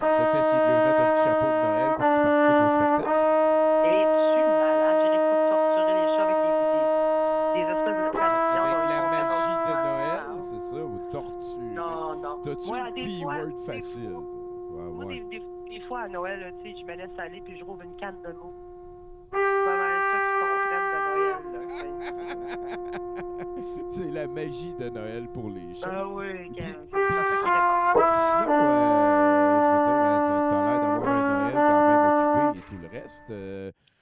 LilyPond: \new Staff \with { instrumentName = "trombone" } { \time 4/4 \tempo 4 = 59 dis'2 d'4 dis'4~ | dis'1 | e'2 f'2~ | f'1~ |
f'2. g'4~ | g'4 f'2.~ | f'2~ f'8 g'8 f'8 e'8 | d'2~ d'8 cis'8 d'4 | }